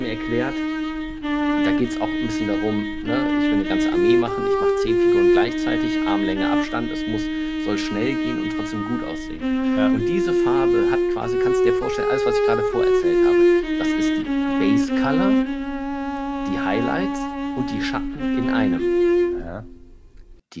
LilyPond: \new Staff \with { instrumentName = "viola" } { \time 4/4 \tempo 4 = 99 dis'2 d'4 dis'4~ | dis'4 d'4 dis'8 f'8 g'4 | f'4 dis'4. d'8 dis'4~ | dis'2.~ dis'8 c'8~ |
c'8 f'2 fis'4 gis'8~ | gis'4 fis'8 f'4 dis'4 cis'8~ | cis'8 c'4 cis'2~ cis'8~ | cis'2 c'4 f'4 | }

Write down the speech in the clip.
mir erklärt, da geht es auch ein bisschen darum, ne, ich will eine ganze Armee machen, ich mache zehn Figuren gleichzeitig, Armlänge Abstand, es muss, soll schnell gehen und trotzdem gut aussehen. Ja. Und diese Farbe hat quasi, kannst du dir vorstellen, alles, was ich gerade vorerzählt habe, das ist die Base Color, die Highlights und die Schatten in einem. Ja. Die